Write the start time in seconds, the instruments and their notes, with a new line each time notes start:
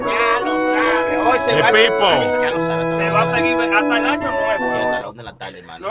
0.00 tuba C#4, trombone E4, horn A#4, trumpet C#5
0.40 tuba D#4, trombone F#4, horn B4, trumpet F#5
0.84 tuba E4, trombone E4, trumpet G#5
1.08 tuba D#4
1.26 tuba C#4, horn C#5
1.48 tuba B3
1.65 tuba A3, trumpet F#5
2.09 tuba B3, trombone D#4, horn B4
2.49 tuba E3, trombone E4, trumpet G#5
3.35 tuba E4
3.77 tuba D4
4.18 tuba C#4, horn C#5, trumpet A5
4.58 tuba B3, trombone F#4, horn D#5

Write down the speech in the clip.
Yo Ya lo sabe. Hoy se va. Pipo. Ya lo sabe. Hasta Se la va a una de la- seguir hasta el año nuevo. Sí, eh, hasta la una de la tarde, hermano.